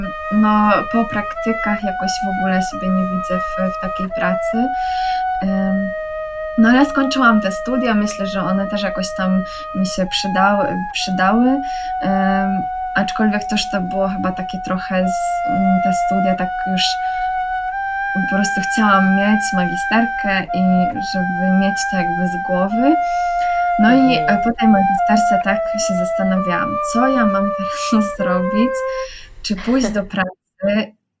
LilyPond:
\new Staff \with { instrumentName = "flute" } { \time 4/4 \tempo 4 = 66 dis''4. e''8 fis''4 dis''4~ | dis''8 e''8 fis''4 dis''2~ | dis''2. gis''4 | fis''1~ |
fis''8 f''4. fis''4. g''8~ | g''2~ g''8 f''8 g''4~ | g''4 f''2 g''8 f''8 | e''4 d''2 c''4 | }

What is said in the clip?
no, po praktykach jakoś w ogóle siebie nie widzę w, w takiej pracy. No ale skończyłam te studia, myślę, że one też jakoś tam mi się przydały, przydały. Aczkolwiek też to było chyba takie trochę z, te studia tak już po prostu chciałam mieć magisterkę i żeby mieć to jakby z głowy. No mhm. i po tej magisterce tak się zastanawiałam, co ja mam teraz zrobić, czy pójść do pracy,